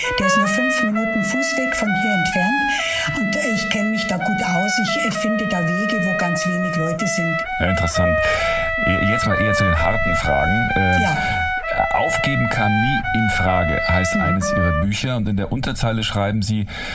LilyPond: \new Staff \with { instrumentName = "trumpet" } { \time 4/4 \tempo 4 = 129 b'8 cis''8 dis''4 e''2 | fis''4 gis''4 e''2~ | e''4 fis''4. e''8 dis''4~ | dis''2. e''4 |
fis''8 e''8 dis''4 e''2 | d''4 e''4 fis''4 g''4 | fis''4 e''2 g''4 | fis''4 e''2 d''4 | }